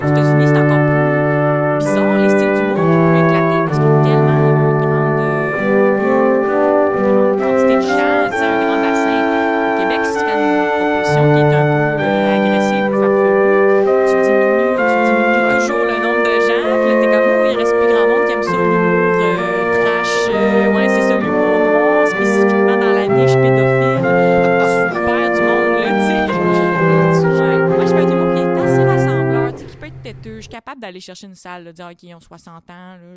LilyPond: <<
  \new Staff \with { instrumentName = "trumpet" } { \time 4/4 \tempo 4 = 65 a'2 b'4 cis''4 | d''1 | e''8 f''8 g''2 fis''4~ | fis''4 g''4 d''4 dis''4 |
f''4 d''4 dis''4 d''4 | c''4 d''4 dis''4 d''4~ | d''4 e''4 f''4 d''4 | g''8 c''4 ais'8 gis'4 g'4 | }
  \new Staff \with { instrumentName = "horn" } { \time 4/4 fis'2 g'2 | fis'2 g'2~ | g'4 a'2.~ | a'4 b'2 c''4~ |
c''4 ais'4 c''4 ais'4 | a'4 ais'2 a'4 | g'2 a'4 f'4 | dis'8 f'8 g'4. f'4 e'8 | }
  \new Staff \with { instrumentName = "horn" } { \time 4/4 d'2. e'4 | a2 b8 c'8 d'8 b8 | c'8 d'8 e'2 d'4~ | d'2 g'2 |
f'1~ | f'2 ais8 c'8 d'4 | ais4 c'2 ais4~ | ais8 gis8 g8 c'2~ c'8 | }
  \new Staff \with { instrumentName = "double bass" } { \time 4/4 d2 g4 e4 | d2 g8 a8 b8 g8 | c'4 cis'2 d'4 | d4 g2 c'4 |
a4 ais4 a4 ais4 | f4 ais4 g4 fis4 | g4 c4 f4 ais8 gis8 | g8 f8 e4 f4 c4 | }
>>